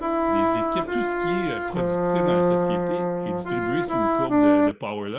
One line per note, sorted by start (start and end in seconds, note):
0.00 0.86 E4
0.86 1.72 F4
1.73 3.44 F3
3.44 3.87 F4
3.88 4.29 E4
4.29 4.71 D4